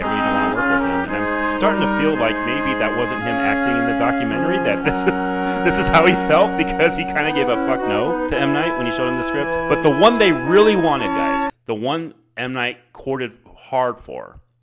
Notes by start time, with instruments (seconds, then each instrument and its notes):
0.00 bassoon G#3, clarinet C4, oboe D#4, flute G#4
0.55 bassoon C#3, clarinet C#4, oboe F4
0.78 oboe G4, flute A#4
1.05 bassoon G#3, clarinet D#4, oboe G#4, flute C5
1.59 bassoon G3, oboe A#4, flute A#4
2.11 bassoon G#3, oboe G#4, flute C5
3.20 clarinet C#4, bassoon C#4, flute F5
4.29 bassoon F3, flute G#5
4.80 bassoon F#3, oboe A#4, flute F#5
7.20 bassoon B3, clarinet D#4, oboe B4
7.49 bassoon C#4, clarinet E4
7.75 bassoon D#4, clarinet F#4
8.02 bassoon B3, clarinet D#4
8.28 bassoon E4, clarinet E4, flute G#5
9.38 bassoon E3
9.88 bassoon E4
10.44 bassoon D#4
10.96 bassoon C#4, oboe C#5, flute A5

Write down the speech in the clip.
I really don't want to work with him, and I'm starting to feel like maybe that wasn't him acting in the documentary. That this this is how he felt because he kind of gave a fuck no to M Night when he showed him the script. But the one they really wanted, guys, the one M Night courted hard for,